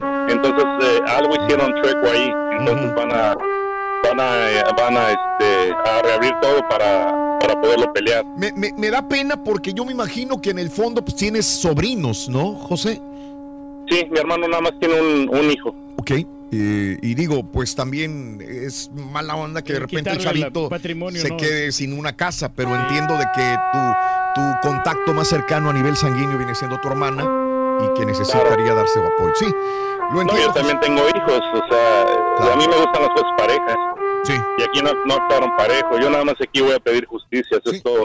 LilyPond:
\new Staff \with { instrumentName = "trombone" } { \time 4/4 \tempo 4 = 53 cis'4 d'2 g'4 | fis'4 e'4 d'4 cis'4~ | cis'1~ | cis'1~ |
cis'1 | fis'2 g'2 | c'4 a'4 g'8 f'8 e'4 | f'2 g'4 f'8 e'8 | }